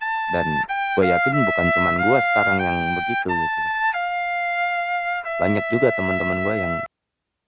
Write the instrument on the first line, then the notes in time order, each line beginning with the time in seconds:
trumpet
0.00 A5
0.68 G5
1.01 F5
1.33 E5
1.98 F5
2.59 G5
3.28 A5
3.93 F5
5.24 E5